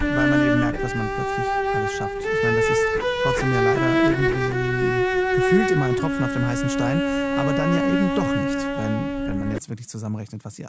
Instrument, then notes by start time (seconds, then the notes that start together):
cello
0.00 D4
0.74 G4
2.24 A4
3.01 B4
3.40 G4
3.75 E4
4.13 F#4
4.33 G4
4.51 F#4
5.98 C#4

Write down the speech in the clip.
weil man eben merkt, was man plötzlich alles schafft. Ich meine, das ist trotzdem ja leider irgendwie gefühlt immer ein Tropfen auf dem heißen Stein, aber dann ja eben doch nicht, wenn, wenn man jetzt wirklich zusammenrechnet, was ihr